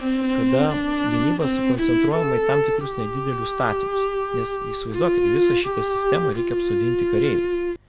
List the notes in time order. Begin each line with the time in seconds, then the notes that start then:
0.00 C4
0.68 D4
1.40 C4
1.78 E4
2.11 A4
2.80 G4
4.93 F4
5.63 G4
6.35 F4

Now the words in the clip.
kada gynyba sukoncentruojama į tam tikrus nedidelius statinius. Nes įsivaizduokit, visą šitą sistemą reikia apsodinti kareiviais.